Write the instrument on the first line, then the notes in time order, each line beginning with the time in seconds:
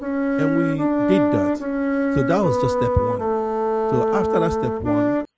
bassoon
0.00 C#4
0.76 D4
1.59 C#4
2.41 B3
3.18 A3
4.84 D4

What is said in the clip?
And we did that. So that was just step one. So after that step one,